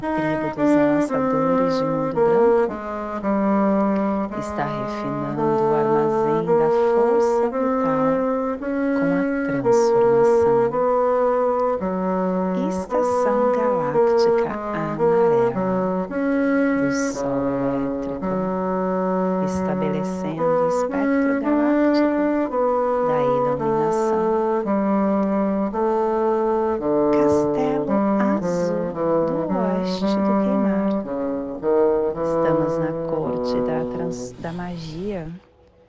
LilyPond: \new Staff \with { instrumentName = "bassoon" } { \time 4/4 \tempo 4 = 56 dis'8 d'8 c'4 ais8 gis8 g4 | gis4 a4 ais4 c'4 | cis'4 ais4 b4 fis4 | b4 ais8 gis8 ais8 fis8 cis'4 |
cis4 fis2 b8 cis'8 | d'4 b4 a4 g4 | a4 d4 g8 f8 e8 fis8 | g4 cis8 dis8 e4 b,4 | }